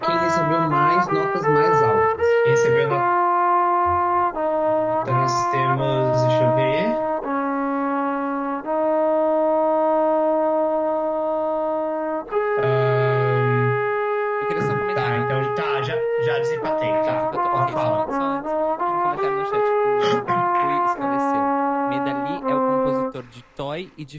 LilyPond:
\new Staff \with { instrumentName = "trombone" } { \time 4/4 \tempo 4 = 83 e'4 f'8 g'8 a'4 ais'4 | f'2 dis'4 f'4 | dis'2 cis'2 | dis'1~ |
dis'4 gis'2.~ | gis'2 ais'4 dis'4 | f'8 dis'8 cis'8 dis'8 f'8 g'8 gis'4 | f'4 cis'2 c'4 | }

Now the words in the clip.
quem recebeu mais notas mais altas. Quem recebeu not... Então nós temos. Deixa eu ver. Um... Eu queria só comentar. Tá, então tá, já, já desempatei. Já tá. desempatou. Ok, só, só, antes, um comentário no chat. O Rui esclareceu. Medali é o compositor de Toy e de